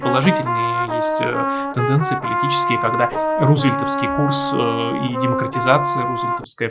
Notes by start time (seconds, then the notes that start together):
0.01 C#4
0.23 D#4
0.45 F4
0.88 D#4
1.32 C#4
1.76 G#4
1.99 F#4
2.22 F4
3.14 D#4
3.57 C#4
5.11 C4
5.53 F4